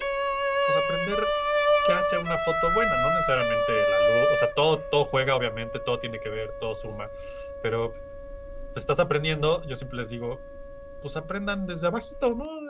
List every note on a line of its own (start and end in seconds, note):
0.00 1.10 C#5
1.10 2.23 D5
2.25 3.39 E5
3.39 4.51 D5
4.51 12.44 C#5